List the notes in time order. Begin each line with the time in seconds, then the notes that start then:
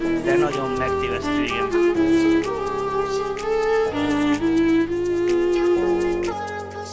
0.00 E4
0.24 F4
0.50 G4
1.22 D4
1.49 G4
1.70 F4
1.95 E4
2.43 G4
3.42 A4
3.92 D4
4.39 E4
4.87 F4